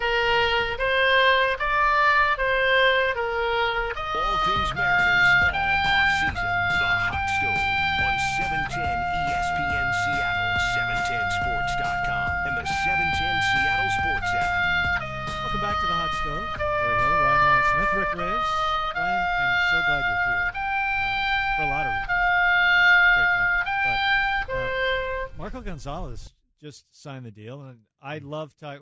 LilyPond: \new Staff \with { instrumentName = "oboe" } { \time 4/4 \tempo 4 = 76 ais'4 c''4 d''4 c''4 | ais'4 dis''4 f''4 g''4 | f''4 g''2 f''4~ | f''1 |
g''2 f''4 dis''4~ | dis''4 d''2 dis''4 | f''2 g''2 | f''2 g''4 c''4 | }